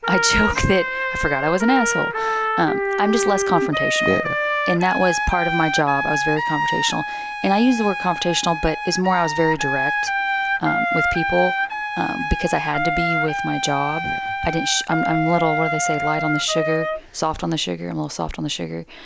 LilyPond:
\new Staff \with { instrumentName = "trumpet" } { \time 4/4 \tempo 4 = 113 ais'4 c''2 ais'4 | a'4 g'2 dis''4 | d''4 gis''4 g''4 gis''4 | ais''4 gis''2.~ |
gis''4 ais''4 gis''4 g''4 | f''4 g''4 gis''2 | f''4 g''2. | f''2. dis''4 | }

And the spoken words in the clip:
I, I joke that I forgot I was an asshole. Um, I'm just less confrontational. Yeah, yeah. And that was part of my job. I was very confrontational. And I use the word confrontational, but it's more I was very direct um, with people um, because I had to be with my job. Yeah. I didn't, sh- I'm, I'm little, what do they say, light on the sugar, soft on the sugar. I'm a little soft on the sugar.